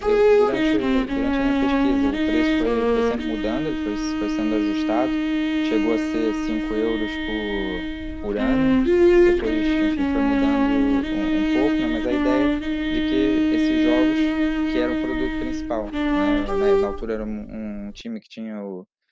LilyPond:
\new Staff \with { instrumentName = "viola" } { \time 4/4 \tempo 4 = 113 gis'4 dis'8 c'8 cis'2 | dis'4 ais4 dis'2~ | dis'1~ | dis'2.~ dis'8. c'16~ |
c'8. f'4 dis'4 cis'4~ cis'16~ | cis'8. dis'2 d'4 dis'16~ | dis'1~ | dis'2 d'4 g'4 | }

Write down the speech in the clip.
Eu, durante, durante a minha pesquisa, o preço foi, foi sempre mudando, ele foi, foi sendo ajustado, chegou a ser 5 euros por, por ano, depois, enfim, foi mudando um, um, pouco, né? mas a ideia de que esses jogos, que eram o produto principal, né? na altura era um, um time que tinha o,